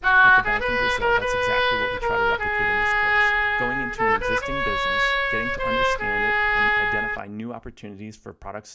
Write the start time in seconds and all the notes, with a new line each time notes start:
0.02 F#4
0.44 G#4
0.59 B4
1.00 A#4
1.20 B4
2.01 A#4
2.39 G#4
3.98 A4
4.20 B4
4.41 C#5
5.58 C5
5.99 G#4